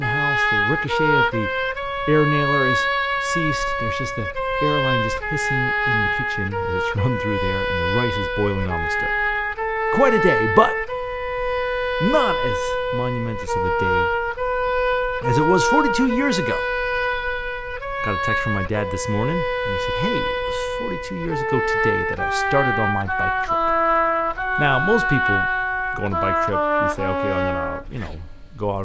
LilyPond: \new Staff \with { instrumentName = "oboe" } { \time 4/4 \tempo 4 = 69 gis'4 ais'8 c''8 cis''2~ | cis''4 c''4 gis'4. ais'8 | b'2 gis'4 a'4~ | a'8 b'2. ais'8~ |
ais'8 b'4 ais'4 b'4.~ | b'8 cis''4 b'2~ b'8~ | b'8 a'4 g'4 fis'8 e'4 | fis'2 e'8 d'8 cis'4 | }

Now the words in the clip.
the house. The ricochet of the air nailer is ceased. There's just the airline just hissing in the kitchen as it's run through there, and the rice is boiling on the stove. Quite a day, but not as monumentous of a day as it was 42 years ago. Got a text from my dad this morning, and he said, Hey, it was 42 years ago today that I started on my bike trip. Now, most people go on a bike trip, you say, Okay, I'm to, you know, go out